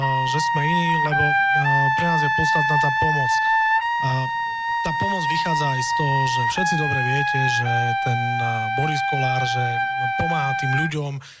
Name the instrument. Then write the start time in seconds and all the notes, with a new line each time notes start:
trumpet
0.00 A#5
1.10 G5
1.64 A5
3.80 A#5
6.55 G#5
7.64 G5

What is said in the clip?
že sme iní, lebo pre nás je podstatná tá pomoc tá pomoc vychádza aj z toho, že všetci dobre viete, že ten Boris Kolár, že pomáha tým ľuďom